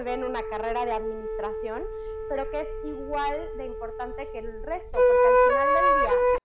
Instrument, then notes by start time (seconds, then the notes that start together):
flute
0.00 A4
4.95 B4
5.49 C#5
6.08 B4